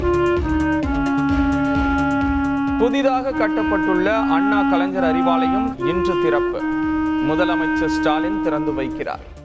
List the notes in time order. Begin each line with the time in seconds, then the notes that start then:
0.00 F4
0.41 D#4
0.81 C#4
3.28 D#4
4.09 C#4
4.91 C4
5.78 F4
6.55 D#4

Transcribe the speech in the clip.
புதிதாக கட்டப்பட்டுள்ள அண்ணா கலைஞர் அறிவாலயம் இன்று திறப்பு. முதலமைச்சர் ஸ்டாலின் திறந்து வைக்கிறார்.